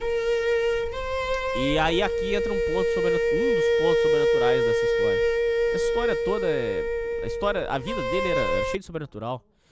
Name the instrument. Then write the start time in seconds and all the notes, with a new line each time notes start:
viola
0.00 A#4
0.92 C5
1.86 A#4
7.86 C5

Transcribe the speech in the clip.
E aí aqui entra um ponto sobre um dos pontos sobrenaturais dessa história. Essa história toda é a história, a vida dele era, era cheia de sobrenatural.